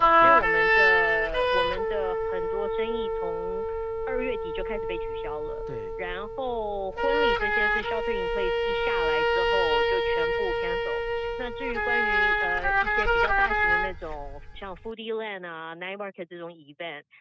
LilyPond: \new Staff \with { instrumentName = "oboe" } { \time 4/4 \tempo 4 = 138 e'4 a'2 b'4 | a'1~ | a'1~ | a'1 |
ais'4 gis'4 ais'2~ | ais'1~ | ais'2. gis'4~ | gis'4 g'8 gis'8 ais'8 g'8 gis'4 | }